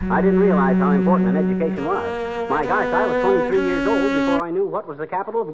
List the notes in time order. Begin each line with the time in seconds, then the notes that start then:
0.01 F#3
1.76 A#3
2.64 B3
3.55 C#4